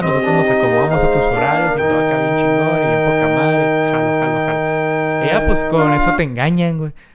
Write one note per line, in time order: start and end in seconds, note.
0.00 0.22 C4
0.00 0.70 C4
0.00 0.91 G4
0.00 0.89 D#5
0.24 0.45 D4
0.45 1.33 D#4
0.70 0.92 A#3
0.90 1.34 G#3
0.90 1.35 C5
0.90 1.77 F5
1.34 1.78 A#3
1.34 1.79 D4
1.34 6.18 A#4
1.77 5.32 D#3
1.77 5.76 D#4
1.77 5.74 G5
5.33 5.76 D#4
5.76 6.18 D4
5.76 6.18 F4
5.76 6.18 F5